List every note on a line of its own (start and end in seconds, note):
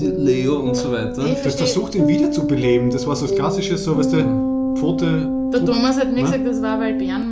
0.00 0.64 F#3
0.64 1.27 B3
1.27 1.93 C#4
1.98 2.60 D4
2.60 3.26 B3
3.26 3.92 G3
3.93 7.23 C4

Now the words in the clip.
Leo und so weiter. Ich Das verstehe. versucht ihn wiederzubeleben. Das war so das klassische, so, weißt du, Pfote. Der Thomas hat mir Na? gesagt, das war, weil Bären